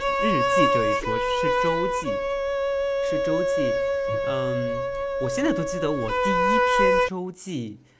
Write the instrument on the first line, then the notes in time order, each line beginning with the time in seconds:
violin
0.00 C#5
1.04 B4
2.04 C#5
6.08 B4